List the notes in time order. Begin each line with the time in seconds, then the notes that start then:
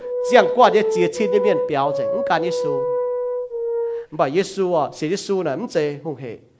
0.00 B4
0.59 A4
1.13 B4
1.75 C#5
2.33 B4
3.50 A#4